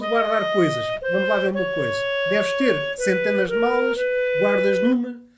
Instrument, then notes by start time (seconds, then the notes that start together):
clarinet
0.00 D#5
1.01 C5
1.53 C#5
2.98 B4
3.48 A#4
3.96 B4